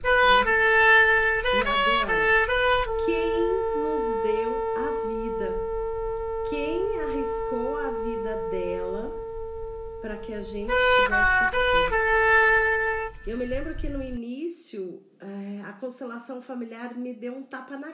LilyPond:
\new Staff \with { instrumentName = "oboe" } { \time 4/4 \tempo 4 = 146 b'4 a'2~ a'8 b'8 | cis''4 a'4 b'4 a'4~ | a'1~ | a'1~ |
a'1~ | a'1~ | a'2 b'4 fis'4 | b'4 a'2. | }